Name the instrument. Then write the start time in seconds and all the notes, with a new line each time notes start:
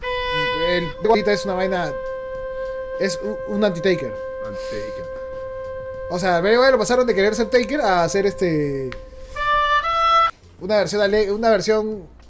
oboe
0.02 B4
0.94 C5
9.35 D5
9.83 E5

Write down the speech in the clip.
El ahorita es una vaina. Es un, un anti-taker. Undertaker. O sea, BW lo pasaron de querer ser Taker a hacer este. Una versión, una versión